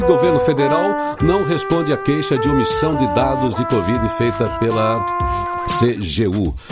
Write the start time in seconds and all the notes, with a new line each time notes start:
0.00 B3
0.58 D4
1.18 G4
2.34 A4
2.92 D4
3.55 E4
4.69 F4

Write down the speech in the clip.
o governo federal não responde à queixa de omissão de dados de Covid feita pela CGU.